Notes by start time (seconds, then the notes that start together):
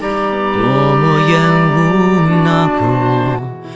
0.00 G3 G4 D5 A#5
2.25 D4 F#4 A5
2.81 C5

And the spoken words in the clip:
多么厌恶那个我。